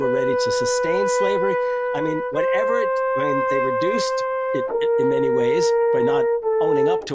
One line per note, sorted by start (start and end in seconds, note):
0.00 2.34 B4
2.34 4.69 C5
4.71 6.42 A#4
6.42 7.01 A4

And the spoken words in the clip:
were ready to sustain slavery? I mean, whatever it, I mean, they reduced it, it in many ways by not owning up to